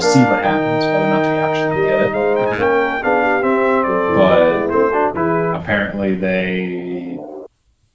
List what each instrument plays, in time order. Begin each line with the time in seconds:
0.00 tuba A#3, trombone D4, horn A#4, trumpet F5
0.43 tuba D#3, trombone D#4, trumpet G5
1.70 tuba G3, trumpet D#5
2.12 tuba G#3, horn C5, trumpet F5
2.35 trumpet G5
2.46 trumpet G#5
2.57 tuba A#3, trombone C#4, horn A#4, trumpet G5
3.02 tuba B3, trombone D4, horn G#4, trumpet F5
3.22 horn G4
3.41 trombone C4, tuba C4, trumpet E5
3.83 tuba F#3, horn A4, trumpet D5
4.09 tuba E3
4.27 tuba F#3, trombone B3, horn E4
4.48 tuba G#3
4.69 tuba A3, trombone C4, trumpet C5
4.91 trombone D4, horn F#4
5.14 tuba E3, trombone E4, horn G#4, trumpet B4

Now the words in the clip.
see what happens, whether or not they actually get it. Mm-hmm. But apparently, they